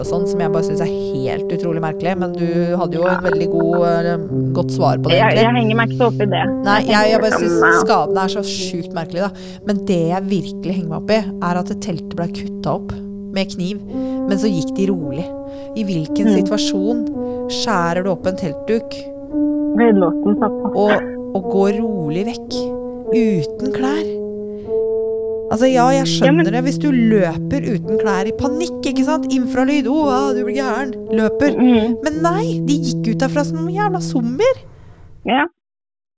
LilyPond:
\new Staff \with { instrumentName = "tuba" } { \time 4/4 \tempo 4 = 56 g2 f4 g4 | c2 c'8 b8 a8 g8 | fis4 g2.~ | g4 c'4 cis'4 d'4 |
b4 cis'4 d'4 b4 | ais4 b8 a8 gis4 a4 | e2 a8 b8 c'4 | gis4 a4 e2 | }